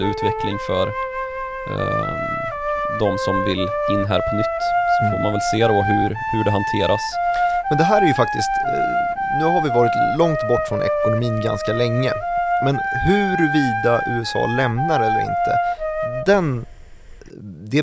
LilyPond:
\new Staff \with { instrumentName = "flute" } { \time 4/4 \tempo 4 = 118 a'4 c''2~ c''8 d''8 | e''4 d''4 c''4 d''4 | e''4 f''4 e''8 f''8 g''4 | a''2 f''4 g''4 |
gis''8 g''8 f''4 g''4 f''4 | dis''4 d''4 dis''2 | f''4 g''2. | gis''4 g''4 f''4 dis''4 | }